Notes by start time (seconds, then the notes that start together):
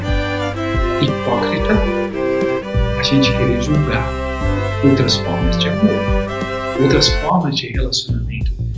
0.00 B3 D4 D5 G5
0.40 F5
0.54 C4 E4 C5 E5
0.80 F4
1.06 G3 G4 D5
1.31 D4
1.58 G4 B4
1.84 F4
2.09 C3 E4 G4 C5
2.60 G3 G4 B4 D5
3.64 C4 C5 E5
4.45 B3
4.71 A3 A4
4.98 G3
5.23 F3 D5
5.75 G3 G4 B4
6.27 C4 C5 E5
6.78 B3 A4 F#5
7.08 A3